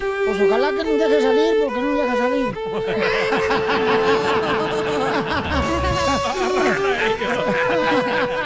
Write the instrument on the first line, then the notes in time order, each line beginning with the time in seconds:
violin
0.00 G4
0.85 A4
1.68 B4
2.54 A4
5.50 C#5
6.34 F#4
6.75 G4
6.98 A4
7.18 B4